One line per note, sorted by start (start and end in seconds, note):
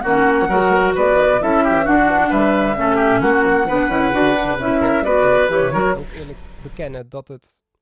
0.00 0.48 A#3
0.00 0.49 C#4
0.00 0.48 F#4
0.00 0.91 F#5
0.48 0.93 F#3
0.48 1.39 F#4
0.48 0.94 A#4
0.94 1.41 B3
0.94 1.40 B4
0.94 1.42 D5
1.39 1.87 C#4
1.39 1.83 E4
1.39 1.63 A4
1.39 1.86 E5
1.63 1.84 G4
1.83 2.74 D4
1.83 2.31 D4
1.83 2.29 F#4
1.83 2.32 F#5
2.29 2.76 G3
2.29 2.75 B4
2.29 3.20 E5
2.75 3.21 A3
2.75 3.66 C#4
2.75 2.96 A4
2.96 3.18 G4
3.20 3.66 A#3
3.20 3.66 F#4
3.20 4.56 F#5
3.67 3.88 B3
3.67 3.90 D4
3.67 4.80 B4
3.88 4.11 C#4
3.88 4.12 E4
4.12 4.59 D4
4.12 4.34 F#4
4.34 4.56 D4
4.59 5.04 C#4
4.59 5.04 E4
4.59 5.04 E5
4.80 5.03 A#4
5.04 5.48 B3
5.04 5.48 F#4
5.04 5.73 B4
5.04 5.49 D5
5.48 5.71 E3
5.48 5.71 G4
5.48 5.98 C#5
5.72 5.97 F#3
5.72 5.95 F#4
5.72 5.95 A#4